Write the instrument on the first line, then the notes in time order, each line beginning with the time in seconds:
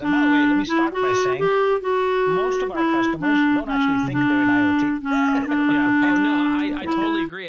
clarinet
0.02 D4
0.66 E4
0.91 F#4
1.37 G4
1.81 F#4
2.72 E4
3.18 D4
3.64 C#4
4.10 D4
5.01 C#4
5.45 D4
6.83 E4